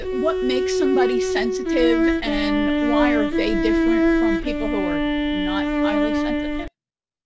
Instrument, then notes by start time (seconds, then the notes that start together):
viola
0.02 F#4
1.65 E4
2.25 D4
3.31 E4
4.43 D4